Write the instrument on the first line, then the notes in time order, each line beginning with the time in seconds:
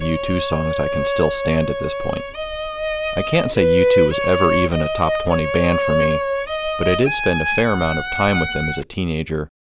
violin
0.00 C#5
2.33 D#5
3.55 B4
4.10 C#5
4.71 D#5
5.29 C#5
6.47 D#5
7.05 G#5
7.64 F#5